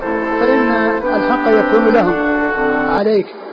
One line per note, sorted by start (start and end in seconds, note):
0.00 1.00 A3
0.00 1.01 E4
0.00 1.00 A4
0.00 1.00 C5
1.00 1.50 B3
1.00 2.51 D4
1.00 2.04 G4
1.00 2.00 B4
1.50 2.00 C4
2.02 2.52 D4
2.02 2.98 F#4
2.02 2.98 A4
2.54 2.98 D3
2.54 2.98 C4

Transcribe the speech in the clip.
فإن الحق يكون لهم عليك